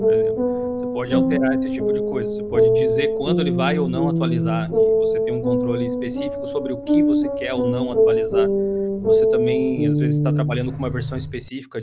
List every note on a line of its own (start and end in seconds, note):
0.00 0.36 A3
0.36 1.08 B3
1.10 1.78 C4
1.78 2.50 G#3
2.53 3.25 A3
3.25 3.93 F3
3.93 4.66 E3
4.72 5.42 A3
5.42 6.14 B3
6.14 6.86 C#4
6.86 7.22 D4
7.22 7.56 C#4
7.56 7.92 B3
7.94 8.30 A3
8.31 9.03 G3
9.04 9.75 A3
9.75 10.48 D3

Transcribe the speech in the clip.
por exemplo. Você pode uhum. alterar esse tipo de coisa, você pode dizer quando ele vai ou não atualizar, e você tem um controle específico sobre o que você quer ou não atualizar. Você também, às vezes, está trabalhando com uma versão específica